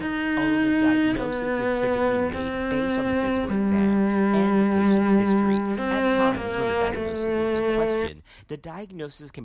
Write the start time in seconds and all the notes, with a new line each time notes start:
0.00 D#4
1.16 B3
2.32 C4
3.48 G3
5.77 C4
6.35 A#3
6.95 A3